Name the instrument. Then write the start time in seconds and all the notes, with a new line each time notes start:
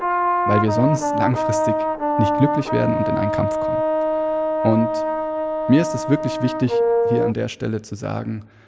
trombone
0.00 F4
0.66 D#4
0.99 D4
1.34 D#4
1.98 D4
2.67 D#4
6.66 A#3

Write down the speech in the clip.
weil wir sonst langfristig nicht glücklich werden und in einen Kampf kommen. Und mir ist es wirklich wichtig, hier an der Stelle zu sagen,